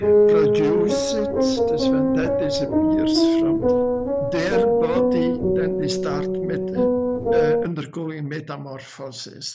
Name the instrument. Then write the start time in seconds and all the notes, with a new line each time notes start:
tuba
0.00 G#3
0.88 C#4
1.35 C4
1.56 A#3
1.78 C4
2.24 C#4
2.71 D#4
3.15 E4
3.62 B3
4.05 C#4
4.51 A#3
4.93 B3
5.41 F#3
6.75 B3
7.25 A#3